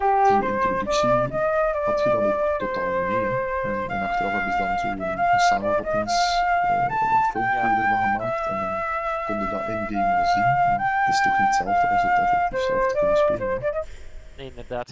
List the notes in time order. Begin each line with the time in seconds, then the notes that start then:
0.00 G4
0.41 C5
0.85 D5
1.30 D#5
1.73 D5
2.59 C5
3.88 F5
4.99 E5
5.16 F5
5.61 D5
5.83 D#5
6.05 F5
6.89 A5
7.34 G5
8.19 E5
9.92 F5
10.77 G5
11.65 F5
12.52 C5
12.94 D5
13.39 C5
13.61 D5
13.72 D#5